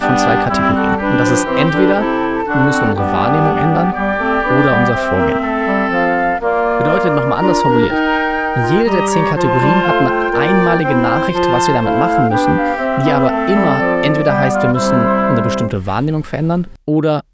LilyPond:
<<
  \new Staff \with { instrumentName = "flute" } { \time 4/4 \tempo 4 = 122 g'4. a'8 b'4 c''8 b'8 | a'2 g'2 | d''2 e''2 | f''4 d''2 ais''4 |
g''2 ais''4 a''4 | f''8 g''2~ g''8 a''4 | f''4 g''8 f''8 e''2 | d''2 c''2 | }
  \new Staff \with { instrumentName = "oboe" } { \time 4/4 d'4 e'8 fis'8 g'2~ | g'4 fis'4 d'2 | g'2. a'4~ | a'4 f'2 ais'4~ |
ais'2 dis''8 cis''8 c''4~ | c''4 d''4 c''2~ | c''4 g'2 a'4~ | a'4 g'8 f'8 e'2 | }
  \new Staff \with { instrumentName = "clarinet" } { \time 4/4 b4 c'4 d'4 c'8 d'8 | e'4 d'8 c'8 b2~ | b8 c'8 d'8 b8 c'2~ | c'4 ais2 f'8 d'8 |
dis'4. f'8 g'4 f'4~ | f'2 e'4 f'4 | e'4 d'4 c'2~ | c'4 b4 g2 | }
  \new Staff \with { instrumentName = "bassoon" } { \time 4/4 g,4 g4. f8 e8 d8 | c4 d4 g,2 | g8 a8 b8 g8 c'8 ais8 a8 g8 | f4 ais2 d'8 ais8 |
dis'2 g4 f8 g8 | a4 ais4 c'4 f4 | a4 b4 c'8 b8 a8 g8 | f4 g4 c2 | }
>>